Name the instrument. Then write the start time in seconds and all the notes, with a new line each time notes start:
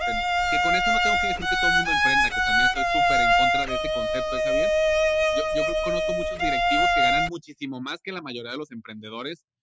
violin
0.00 F5
1.41 F#5
1.85 G#5
2.31 F#5
2.75 F5
3.68 D#5
6.38 F5